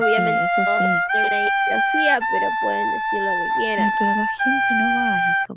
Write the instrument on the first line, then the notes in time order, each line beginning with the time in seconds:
trumpet
0.00 F5
1.08 G5
2.20 A5
4.38 G5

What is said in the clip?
Obviamente eso todos sí. tienen una ideología, pero pueden decir lo que quieran. pero la gente no va a eso,